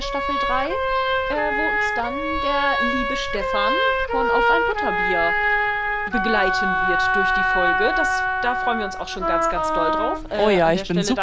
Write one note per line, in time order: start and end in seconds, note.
0.00 0.68 C#5
0.68 1.35 C5
1.35 2.02 G#4
2.02 3.39 C#5
3.39 4.08 C5
4.08 4.74 A#4
4.74 6.11 G#4
6.11 9.17 F#4
9.20 9.53 E4
9.53 10.21 D#4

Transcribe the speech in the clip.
Staffel 3, äh, wo uns dann der liebe Stefan von Auf ein Butterbier begleiten wird durch die Folge. Das, da freuen wir uns auch schon ganz, ganz doll drauf. Äh, Oh ja, an ich bin Stelle super